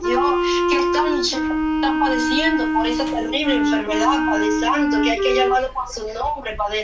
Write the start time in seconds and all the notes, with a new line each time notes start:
0.00 F4
1.29 D#4
3.40 D4
3.87 D#4
4.72 D4
5.14 G4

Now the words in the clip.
Dios, que están padeciendo por esa terrible enfermedad, Padre Santo, que hay que llamarlo por su nombre, Padre